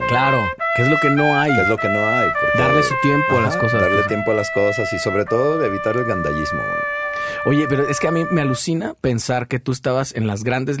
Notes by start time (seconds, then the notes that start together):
0.00 C5
0.59 E5
1.16 G5
1.47 F5
1.77 E5
2.34 D5
2.90 C5
3.50 D5
4.08 E5
5.26 D5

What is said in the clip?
¿no? Claro, que es lo que no hay. Que es lo que no hay. Porque, Darle su tiempo a las cosas, Darle tiempo a las cosas y sobre todo evitar el gandallismo. güey. Oye, pero es que a mí me alucina pensar que tú estabas en las grandes